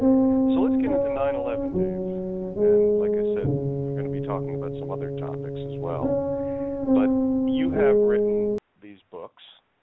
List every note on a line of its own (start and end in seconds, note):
0.00 0.86 C4
0.86 1.72 C#4
1.73 2.55 F#3
2.55 3.41 G#3
3.44 6.01 C#3
6.02 6.86 C#4
6.86 7.71 C4
7.73 8.58 G#3